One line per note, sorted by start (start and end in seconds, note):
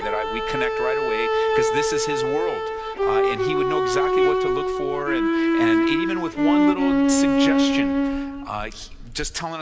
0.00 2.96 A4
2.97 3.38 G4
3.38 5.05 F#4
5.05 6.31 E4
6.35 6.76 D4
6.76 8.45 C#4